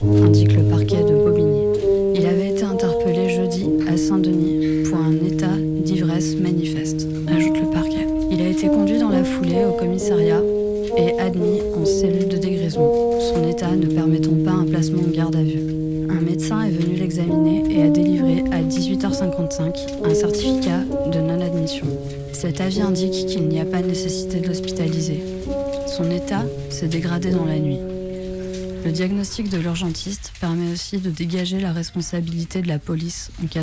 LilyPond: \new Staff \with { instrumentName = "tuba" } { \time 4/4 \tempo 4 = 66 gis,4 gis4 g4 ais4 | dis1 | dis'4. d'8 c'8 ais8 gis4 | ais8 gis8 g4 ais4 dis4~ |
dis2. dis'8 d'8 | c'4 cis'4 gis8 c'8 cis'4 | cis4 fis2. | cis'4 cis4 fis2 | }